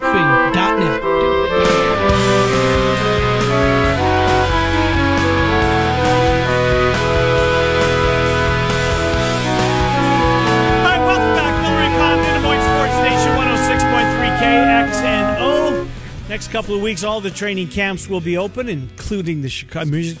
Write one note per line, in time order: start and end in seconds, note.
0.00 0.23 C4
0.00 1.00 E4
0.00 0.51 G4
0.00 1.48 C5
0.26 0.49 B3
0.49 0.99 A3
0.49 0.75 A4
0.75 1.00 B4
1.00 1.48 E3
1.00 1.48 G4
1.00 1.98 C5
1.48 1.98 F3
1.48 1.98 A4
1.48 2.45 D5
1.98 2.49 G3
1.98 2.98 G4
1.98 2.48 B4
2.45 2.97 C4
2.45 3.47 C5
2.45 3.45 D#5
2.97 3.47 G#3
2.97 3.96 G#4
3.47 3.96 C#4
3.47 3.95 C#5
3.47 3.97 E5
3.95 4.48 D#4
3.95 4.45 F#4
3.95 4.94 B4
3.95 4.46 F#5
4.47 5.96 E4
4.47 4.72 E4
4.47 5.47 G#5
4.72 4.94 D#4
4.94 5.19 C#4
4.94 5.93 C#5
5.20 5.45 B3
5.45 5.93 A3
5.45 6.45 F#5
5.93 6.43 B3
5.93 6.18 D#4
5.93 9.90 B4
6.18 6.43 E4
6.43 6.93 B2
6.43 6.93 F#4
6.43 6.93 D#5
6.93 8.91 E3
6.93 9.42 G#4
6.93 9.41 E5
8.92 9.41 E4
9.42 9.91 D#4
9.42 9.92 F#4
9.42 9.66 F#5
9.66 10.40 G#5
9.91 10.15 C#4
9.91 10.89 E4
9.91 10.88 C#5
10.15 10.40 B3
10.42 10.92 A3
10.42 11.41 F#5
10.88 11.15 B3
10.88 11.39 D#4
10.88 11.63 B4
11.15 11.40 A3
11.39 11.65 G#3
11.39 12.87 E4
11.39 12.41 G#5
11.65 11.89 F#3
11.65 11.90 A4
11.90 12.40 E3
11.90 12.15 B4
12.15 12.40 G#4
12.40 12.89 A3
12.40 12.87 C#5
12.40 13.38 F#5
12.87 13.39 B3
12.87 14.38 D#4
12.87 13.11 B4
13.13 13.38 A4
13.38 14.38 C4
13.38 15.87 G#4
13.38 14.12 G#5
14.15 14.37 F#5
14.37 14.87 C#4
14.37 14.88 C#4
14.37 14.86 F5
14.88 15.36 G#3
14.88 15.36 C4
14.88 15.37 D#5
15.36 15.86 C#3
15.36 15.86 F4
15.36 15.87 C#5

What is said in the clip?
Thing.net. Do things. And Condon, Des Moines Sports Station 106.3 KXNO. Next couple of weeks, all the training camps will be open, including the Chicago Music